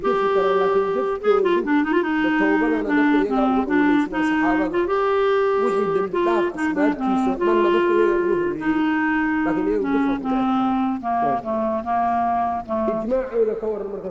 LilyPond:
\new Staff \with { instrumentName = "clarinet" } { \time 4/4 \tempo 4 = 147 g'2. gis'8 f'8 | d'8 dis'16 f'16 dis'2 d'4 | c'4 d'4 dis'4. f'8 | g'2. f'4 |
dis'8 d'8 c'4 f'2~ | f'4 dis'2. | cis'4 c'2 ais4 | a4 ais2 a4 | }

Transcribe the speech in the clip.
gefi karaan laakiin gefkoodu de dadka iyagaa uga owleysnaa saxaabada. Wixii dembi dhaaf asbaabtiisao dhanna dadka iyagaa uga horreeyey. Laakiin iyagu gef waa ku dhici karaan ijmaacooda ka waran marka